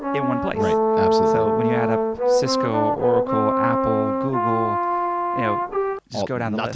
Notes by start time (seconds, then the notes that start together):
0.00 C#4
0.53 A3
2.16 B3
2.43 C4
2.70 D4
3.00 B3
3.25 C4
4.32 F4
5.72 G4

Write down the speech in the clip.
in one place. Right, absolutely. So when you add up Cisco, Oracle, Apple, Google, you know, just All- go down the Not list.